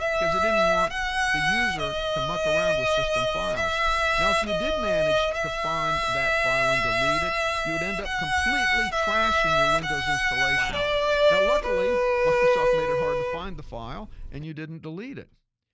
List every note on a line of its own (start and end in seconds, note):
0.00 0.90 E5
0.90 1.78 F#5
1.78 3.56 D#5
3.56 4.45 E5
4.46 5.33 D#5
5.33 8.02 E5
8.04 8.91 F#5
8.91 9.81 E5
9.82 10.72 F#5
10.72 11.62 D5
11.62 13.41 B4